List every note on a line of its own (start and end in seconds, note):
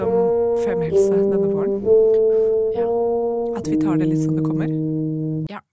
0.00 0.90 A#3
0.90 1.81 G3
1.84 2.74 A3
2.74 3.63 A#3
3.63 5.45 D#3